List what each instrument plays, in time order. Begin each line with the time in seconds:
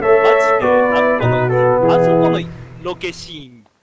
0.00 tuba A3, trombone A4, horn C#5, trumpet E5
0.60 tuba B3, trombone F#4, horn B4, trumpet D5
0.90 trombone E4
1.19 tuba B2, trombone D#4, horn F#4, trumpet B4
1.49 trombone B3, trumpet A4
1.80 tuba E3, horn E4, trumpet G#4